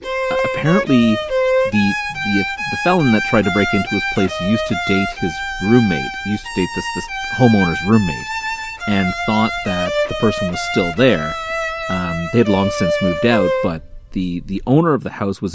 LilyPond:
\new Staff \with { instrumentName = "violin" } { \time 4/4 \tempo 4 = 140 c''4. cis''8 dis''4 c''4 | gis''4 g''4 gis''4 g''4 | f''4 g''8. f''16 dis''4 f''4 | g''2. ais''4~ |
ais''8 g''2 a''4.~ | a''8 f''2 dis''8 d''8 dis''8~ | dis''8 f''4 e''2~ e''8~ | e''4 d''2 c''4 | }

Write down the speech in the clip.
uh, apparently the the the felon that tried to break into his place used to date his roommate, used to date this this homeowner's roommate, and thought that the person was still there. Um, they had long since moved out, but the the owner of the house was